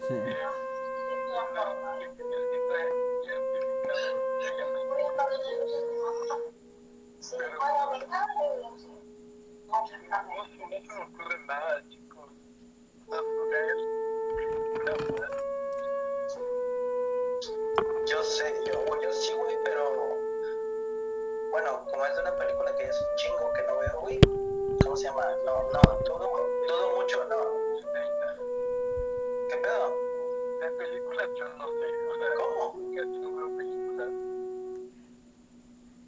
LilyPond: \new Staff \with { instrumentName = "horn" } { \time 4/4 \tempo 4 = 55 c''2 b'4 c''4~ | c''4 ais'4 gis'2~ | gis'1 | a'2 cis''4 b'4 |
a'1 | cis''4 d''4 g'4 c''4 | b'4 a'8 d''8 b'2~ | b'4 ais'4 fis'2 | }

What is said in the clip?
nada, chicos. Azurael, una frase. Yo sé, yo, yo sí, güey, pero. Bueno, como es de una película que es un chingo que no veo, güey. ¿Cómo se llama? No, no, dudo, dudo mucho, no. ¿Qué pedo? De películas yo no sé, o sea, ¿Cómo? casi no veo películas.